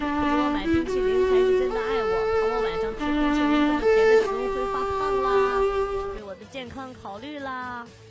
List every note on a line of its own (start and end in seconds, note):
0.00 0.63 D4
0.64 0.85 E4
0.86 1.70 F#4
1.70 2.97 A4
2.99 3.81 D4
3.81 4.24 A4
4.25 6.16 G4